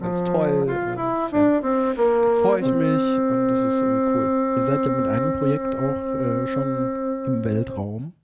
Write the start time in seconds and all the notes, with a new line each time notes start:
0.00 F3
0.66 F4
0.96 E4
1.32 D4
1.62 C4
1.96 A#3
2.58 C4